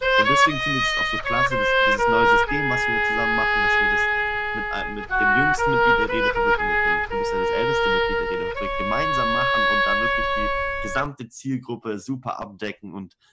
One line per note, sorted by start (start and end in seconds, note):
0.01 0.24 C5
0.24 0.48 C#5
0.48 1.22 D#5
1.24 1.49 C#5
1.50 1.98 C5
1.98 2.47 A#4
2.47 5.07 G#4
5.09 5.57 F#4
5.57 6.07 A#4
6.08 6.33 B4
6.34 6.57 A#4
6.57 7.07 G#4
7.10 8.55 A#4
8.55 11.03 C#5